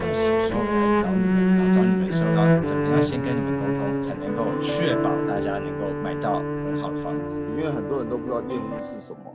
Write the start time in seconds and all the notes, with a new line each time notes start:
0.00 A3
0.53 G#3
1.04 F#3
2.11 E3
2.62 D3
3.09 C#3
4.14 D3